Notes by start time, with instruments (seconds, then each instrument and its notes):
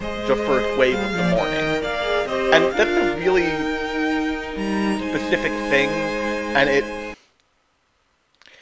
0.00 cello G#3, viola G#4, violin C5 D#5
0.90 cello G3, violin F5
1.13 cello F3, violin D5
1.35 cello D#3, viola A#4, violin D#5 G5
1.81 cello A#3, violin D5 F5
2.02 viola G#4
2.25 cello C4, viola G4, violin C5 D#5
2.70 cello D4, viola F4, violin A#4 F5
3.18 viola D#4, cello D#4, violin G5
4.56 cello G3, violin A#5
4.98 cello G#3, violin C5 G#5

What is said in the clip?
the first wave of the morning. And that's a really specific thing and it